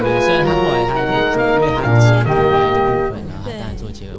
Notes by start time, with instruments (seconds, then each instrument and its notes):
0.00 double bass G#3, horn F4, flute B4, oboe G#5
0.44 double bass F#3, flute A#4, oboe A#5
0.92 horn D#4, oboe F#5
1.13 double bass G#3
1.33 double bass A#3, oboe F5
1.61 oboe D#5
1.81 double bass A#2, horn D4, oboe F5
2.03 flute G#4
2.24 double bass D#3, horn A#3, flute G4, oboe D#5